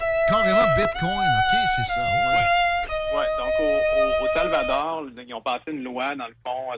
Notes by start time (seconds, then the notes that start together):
0.00 E5
0.94 F#5
1.88 F5
2.88 D#5